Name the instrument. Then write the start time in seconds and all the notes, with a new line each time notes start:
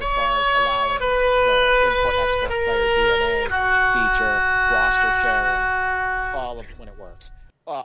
oboe
0.00 C#5
1.00 B4
2.49 A#4
3.49 F#4